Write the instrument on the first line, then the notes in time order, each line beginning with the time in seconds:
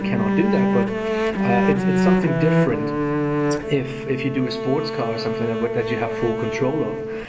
cello
0.00 G3
0.87 A3
1.36 G3
1.76 F#3
2.25 E3
2.69 D3
3.61 A3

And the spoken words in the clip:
cannot do that, but uh, it's it's something different if if you do a sports car or something that, that you have full control of,